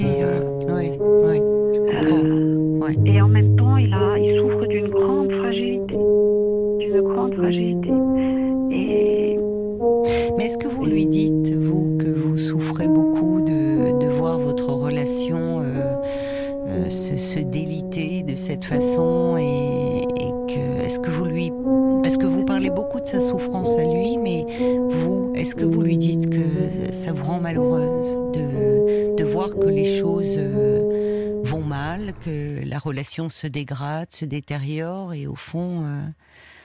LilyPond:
\new Staff \with { instrumentName = "tuba" } { \time 4/4 \tempo 4 = 61 cis4 gis4 dis4 gis,4 | gis4 g4 gis4 g8 f8 | c'4 gis4 ais4 dis4~ | dis4 dis'4 b2 |
cis'4 fis2 b4~ | b2 c'4 cis'8 b8 | ais4 b4 e4 fis4 | b4 gis4 g4 gis4 | }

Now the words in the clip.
Mhm. oui, oui, je comprends. Ouais. Et en même temps, il a, il souffre d'une grande fragilité, d'une grande fragilité. Mais est-ce que vous lui dites, vous, que vous souffrez beaucoup de, de voir votre relation euh, euh, se, se, déliter de cette façon et, que est-ce que vous lui parce que vous parlez beaucoup de sa souffrance à lui, mais vous, est-ce que vous lui dites que ça vous rend malheureuse de, de voir que les choses euh, vont mal, que la relation se dégrade, se détériore et au fond,